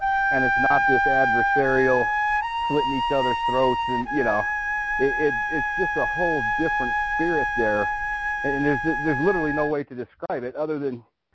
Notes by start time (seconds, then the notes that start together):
0.00 G5
1.61 G#5
2.41 A#5
4.05 G#5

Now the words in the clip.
and it's not this adversarial slitting each other's throats and, you know, it, it it's just a whole different spirit there, and there's there's literally no way to describe it other than